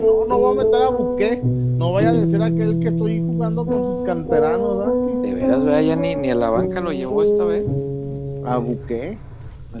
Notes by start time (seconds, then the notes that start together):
0.00 A3
0.30 G#3
0.60 A3
0.87 B3
1.42 B2
1.98 E3
3.67 B3
4.29 A#3
4.83 B3
5.40 C4
5.95 C#4
6.55 F#3
7.09 G#3
7.66 C#3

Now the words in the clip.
No, no voy a meter a Buqué. No vaya a decir aquel que estoy jugando con sus canteranos, ¿verdad? De veras, vea, ya ni, ni a la banca lo llevó esta vez. A Buqué. Me